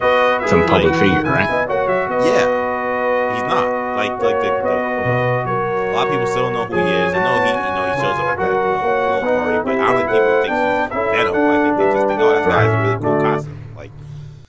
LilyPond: <<
  \new Staff \with { instrumentName = "trumpet" } { \time 4/4 \tempo 4 = 143 dis''4 e''4 fis''4 gis''4 | fis''8 e''8 dis''2.~ | dis''2 cis''4 dis''4~ | dis''4 cis''2. |
gis''4 a''4 gis''2 | fis''2. e''4 | fis''4 g''4 e''4 fis''4 | e''8 fis''16 g''16 fis''4 e''4 d''4 | }
  \new Staff \with { instrumentName = "horn" } { \time 4/4 b'2. e''8 dis''8 | cis''4 b'2.~ | b'2 cis''4. b'16 ais'16 | b'4 ais'2. |
cis''2.~ cis''8 b'8 | ais'4 cis''4 b'8 a'8 g'4 | c''4 b'4 a'2 | b'4 a'4. g'8 fis'4 | }
  \new Staff \with { instrumentName = "trombone" } { \time 4/4 fis'4 gis'4 fis'4 e'4 | fis'1~ | fis'1~ | fis'1 |
gis'4 fis'2 f'4 | fis'2 dis'4 e'4~ | e'4 d'4 e'4 d'4~ | d'2 cis'4 a4 | }
  \new Staff \with { instrumentName = "tuba" } { \time 4/4 b4 gis8 e16 fis16 e8 dis8 cis8 b8 | ais8 fis8 b2.~ | b2 ais4 b4 | b,4 fis2. |
f4 fis8 b8 cis'4 cis4 | fis4 ais4 b4 c'8 b8 | a4 b4 cis'4 d'4 | g4 a4 a,4 d4 | }
>>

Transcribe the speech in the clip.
some public like- figure, right? Yeah, he's not like like the the you know. A lot of people still don't know who he is. I know he, you know, he shows up at that, you know, glow party, but I don't think people think he's Venom. I think they just think, oh, that guy Right. has a really cool costume. Like,